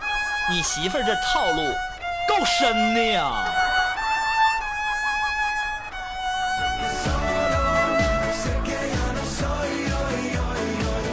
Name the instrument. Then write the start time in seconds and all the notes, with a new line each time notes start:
violin
0.00 G#5
0.69 F#5
2.01 F5
3.31 F#5
3.96 A5
4.60 G#5
5.91 F#5
7.21 E5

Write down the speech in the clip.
你媳妇儿这套路够深的呀。